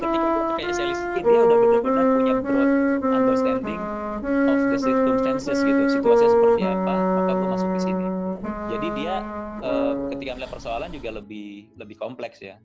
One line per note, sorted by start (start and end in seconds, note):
0.00 0.60 E4
0.62 1.22 F4
1.23 1.82 A#3
1.82 2.42 C4
2.42 3.00 C#4
3.00 3.60 C4
3.62 4.21 G#3
4.21 4.80 C#4
4.80 5.40 C4
5.45 6.03 C#4
6.03 6.59 A#3
6.59 8.39 F#3
8.43 9.63 G#3
9.63 10.23 C#3